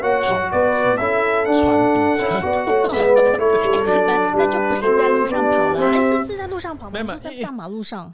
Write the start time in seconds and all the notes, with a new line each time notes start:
0.00 A#3 F#4 C#5 F#5
0.28 F#3
0.51 B3 B4 D5
0.97 C#4 E4 A4 E5
1.45 D4 F#5
2.18 C#4 E4
2.42 B3 F#4 D5
2.66 A3 C#5
2.88 G#3 B3 B4 E5
3.15 D5
3.38 A3 E4 A4 C#5
3.63 G3
3.85 F#3 D4 D5
4.32 G3 G4 B4
4.81 A3 C4 F#4 C5
5.28 B3 D4 G4 D5
5.77 C4 E5